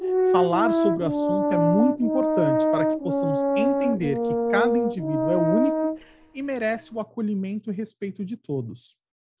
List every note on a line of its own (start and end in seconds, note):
0.00 0.49 F#4
0.49 0.99 E4
1.00 1.99 D4
1.99 2.98 D#4
2.98 3.98 C#4
4.00 4.97 A#3
4.97 5.97 D#4